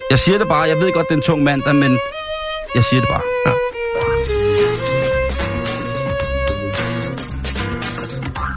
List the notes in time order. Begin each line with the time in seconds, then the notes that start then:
0.00 C5
1.58 C#5
2.11 D#5
2.68 C#5
3.18 B4
3.73 A#4
4.27 G#4
4.78 C5
5.33 C#5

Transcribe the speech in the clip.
Jeg siger det bare, jeg ved godt, det er en tung mandag, men jeg siger det bare. Ja.